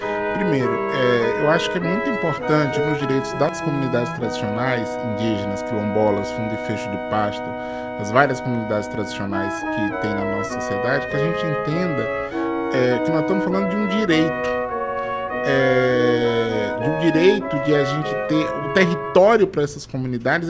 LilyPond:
<<
  \new Staff \with { instrumentName = "trumpet" } { \time 4/4 \tempo 4 = 100 b'4 cis''4 b'4 e''4 | fis''4 gis''2 fis''4~ | fis''1~ | fis''2.~ fis''8 gis''8~ |
gis''8 fis''8 e''8 dis''2 e''8~ | e''8 fis''2 e''4 dis''8~ | dis''8 cis''4 dis''8 f''8 fis''4. | gis''4 e''4 dis''8 cis''4. | }
  \new Staff \with { instrumentName = "horn" } { \time 4/4 gis'4 ais'4 b'8 ais'8 gis'4 | b'1~ | b'1~ | b'1~ |
b'8 ais'4 b'4 c''4 cis''8~ | cis''8 ais'4 b'4. ais'8 b'8~ | b'8 cis''4 b'4 ais'4 b'8 | cis''8 dis''8 cis''4 c''4 gis'4 | }
  \new Staff \with { instrumentName = "trombone" } { \time 4/4 dis'4 e'4 dis'4 e'4 | dis'4 e'2 dis'4~ | dis'1~ | dis'2.~ dis'8 e'8 |
dis'8 e'4 fis'4 gis'4.~ | gis'8 cis'4 dis'4 e'4 fis'8~ | fis'2. e'8 dis'8~ | dis'4 e'8 fis'4 e'4. | }
  \new Staff \with { instrumentName = "tuba" } { \time 4/4 gis4 g4 gis4 cis'4 | b8 a8 gis8 fis8 e4 b4~ | b1~ | b2.~ b8 e'8 |
dis'8 cis'4 b4 gis4 cis'8~ | cis'8 e'4 dis'4 cis'4 b8~ | b8 ais4 b8 cis'8 dis'8 cis'8 b8 | ais8 c'8 cis'4 gis4 cis4 | }
>>